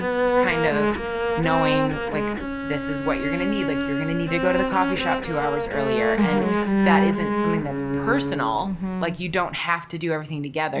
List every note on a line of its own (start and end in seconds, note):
0.00 0.47 B3
0.47 0.71 A#3
0.71 0.94 G#3
0.96 1.43 A#3
1.43 1.90 C4
1.92 2.12 A#3
2.12 2.35 G#3
2.40 4.27 C#4
4.27 4.73 C4
4.73 4.96 C#4
4.99 5.23 C4
5.23 5.71 A#3
5.72 6.19 A3
6.19 6.42 A#3
6.42 6.66 G#3
6.66 7.13 G3
7.13 7.61 G#3
7.61 8.56 C#3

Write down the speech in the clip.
kind of knowing like this is what you're going to need. Like you're going to need to go to the coffee shop 2 hours earlier. Mm-hmm. and that isn't something that's personal. Like you don't have to do everything together.